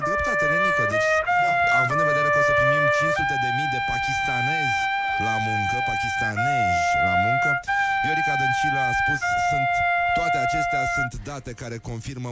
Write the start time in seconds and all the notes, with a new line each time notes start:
0.00 D5
0.91 D#5
1.26 F5
1.89 D5
3.15 G5
6.35 F5
7.66 G5
9.21 F5